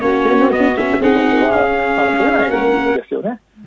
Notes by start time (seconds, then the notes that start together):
0.00 A#3 C#4 F#4 C#5
0.50 B3 D#5
0.76 C#4 E5
0.99 C4 D#4 G#4 F#5
1.49 C#4 F5
2.48 A#3 A#4 F#5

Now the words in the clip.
経済成長って部分ではあの増えないんですよね。